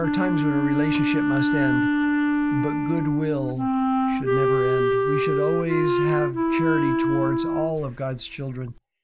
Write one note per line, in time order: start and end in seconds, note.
0.00 3.53 D4
3.54 4.23 C4
4.23 5.64 G4
5.66 6.32 F4
6.32 7.73 E4